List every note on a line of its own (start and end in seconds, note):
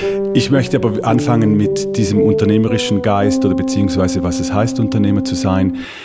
0.00 0.50 G3
0.53 1.06 F#3
1.07 1.60 D3
1.61 2.13 G3
2.13 2.66 A3
2.66 3.20 B3
3.20 5.85 C4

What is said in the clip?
Ich möchte aber anfangen mit diesem unternehmerischen Geist oder beziehungsweise was es heißt, Unternehmer zu sein.